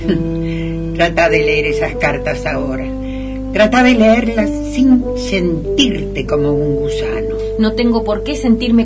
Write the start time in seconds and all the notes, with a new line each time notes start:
0.00 E3
1.24 A3
1.91 B3
2.50 C4
3.76 C#4
4.37 D4
5.01 B3
5.63 G3
6.26 A3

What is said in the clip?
Trata de leer esas cartas ahora. Trata de leerlas sin sentirte como un gusano. No tengo por qué sentirme